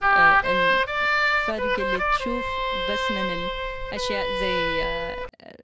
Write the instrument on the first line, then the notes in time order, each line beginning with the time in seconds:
oboe
0.01 G4
0.43 C5
0.86 D5
1.57 B4
1.78 C5
1.98 D5
2.19 C5
3.95 B4